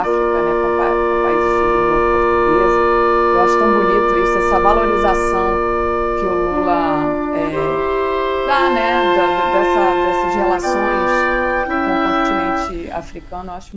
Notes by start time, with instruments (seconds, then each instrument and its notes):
0.00 bassoon A#3, clarinet F4, oboe D5, flute A#5
6.49 bassoon D4
7.51 bassoon E4, clarinet G4, oboe C5
8.52 clarinet F4, bassoon F4, flute A5
10.61 bassoon B3, oboe D5, flute G5
11.65 bassoon C#4, clarinet E4, oboe E5